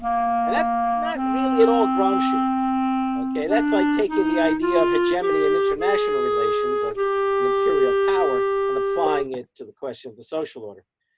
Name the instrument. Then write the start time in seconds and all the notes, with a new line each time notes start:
clarinet
0.00 A#3
1.14 C4
3.46 D4
4.07 D#4
4.59 F4
5.19 G4
5.77 G#4
6.95 G4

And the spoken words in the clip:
and that's not really at all Gramscian. Okay, that's like taking the idea of hegemony in international relations of an imperial power and applying it to the question of the social order.